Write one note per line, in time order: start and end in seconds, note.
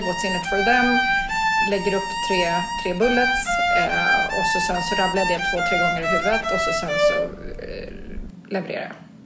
0.00 0.43 A#5
0.44 1.28 G5
1.28 1.71 A5
1.71 2.99 A#5
3.01 3.44 G5
3.46 3.88 F5
3.88 4.29 G5
4.29 4.72 A5
4.74 5.15 A#5
5.15 5.37 A5
5.37 5.57 G5
5.57 5.99 F5
6.02 6.21 E5
6.21 6.31 F5
6.31 6.42 G5
6.43 6.86 E5
6.87 7.30 D5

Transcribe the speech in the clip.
What's in it for them? Lägger upp tre, tre bullets eh, och så sen så rabblar jag det två, tre gånger i huvudet och så sen så eh, levererar jag.